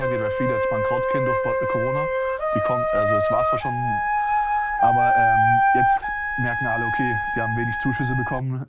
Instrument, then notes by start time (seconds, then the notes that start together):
flute
0.00 C5
2.38 D#5
3.60 G#5
4.78 G5
6.01 G#5